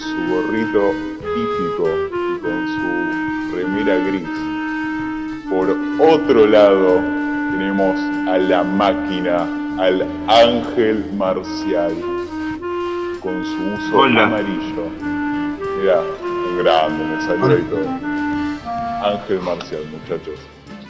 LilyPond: \new Staff \with { instrumentName = "clarinet" } { \time 4/4 \tempo 4 = 100 dis'2 gis'4 g'8 f'8 | dis'2 d'4 dis'4~ | dis'4 d'2.~ | d'1~ |
d'2. dis'4 | f'8 dis'8 f'4 dis'2~ | dis'4 d'4 g'4 f'4 | dis'4. d'16 c'16 d'4 ais4 | }